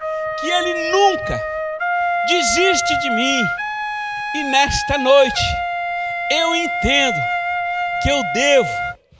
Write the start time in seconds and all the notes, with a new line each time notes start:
0.00 D#5
1.79 F5
3.57 G#5
5.35 F5